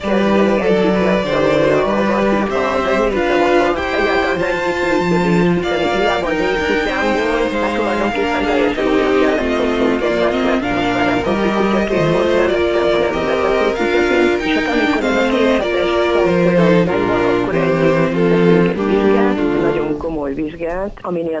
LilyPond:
<<
  \new Staff \with { instrumentName = "violin" } { \time 4/4 \tempo 4 = 96 d''1 | e''4 f''4 g''4 a''4~ | a''4 f''4 g''2 | f''2 dis''2 |
d''8 dis''8 f''4 dis''2 | d''4 dis''4 f''4 g''4 | f''8 dis''8 d''4 c''4 ais'4 | c''4 a'4 g'4 f'4 | }
  \new Staff \with { instrumentName = "violin" } { \time 4/4 b'4 a'8 b'8 c''4 b'4 | c''4 b'4 c''2~ | c''4 d''4 ais'4 c''4~ | c''4 ais'8 gis'8 g'4 f'4~ |
f'4 ais'2 c''4 | ais'1 | c''4 ais'4. a'8 f'4 | g'4 f'4 d'2 | }
  \new Staff \with { instrumentName = "viola" } { \time 4/4 g'4 a'4 g'8 fis'8 g'4~ | g'4 f'4 g'4 f'4~ | f'2 dis'2~ | dis'4 d'4 dis'4 c'4 |
ais8 c'8 d'4 g'4 f'4~ | f'4 g'4 f'4 dis'8 d'8 | c'4 f'4. dis'8 d'4 | c'2 ais4 a4 | }
  \new Staff \with { instrumentName = "cello" } { \time 4/4 g4 fis4 d4 g4 | c'4 d'4 e'4 f'4 | f4 ais4 dis'8 d'8 c'8 ais8 | gis4 ais4 c'4 a4 |
ais4 ais,4 g4 a4 | ais4 c'4 d'4 dis'4 | a4 ais4 f4 ais,4 | e4 f4 g4 d4 | }
>>